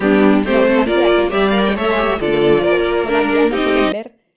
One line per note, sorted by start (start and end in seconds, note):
0.00 0.43 G3
0.00 0.44 B3
0.00 0.45 D4
0.00 0.44 G4
0.43 0.87 A3
0.43 0.86 C4
0.43 0.67 G4
0.43 0.86 C5
0.67 0.85 A4
0.85 1.31 A#3
0.85 1.30 F4
0.85 1.29 A#4
0.85 1.30 D5
1.30 1.75 G3
1.30 1.52 G4
1.30 1.75 D5
1.30 1.49 E5
1.49 1.73 A#4
1.49 1.60 F5
1.65 1.76 G5
1.75 2.19 A3
1.75 1.96 A4
1.75 2.19 C#5
1.75 2.20 E5
1.96 2.18 G4
2.19 2.63 D3
2.19 3.07 F4
2.19 2.62 A4
2.19 3.08 D5
2.62 3.50 A#3
2.62 3.50 A#4
3.07 3.51 D4
3.07 3.52 A#4
3.50 3.92 C4
3.50 3.92 D#4
3.50 3.92 G4
3.50 3.92 D#5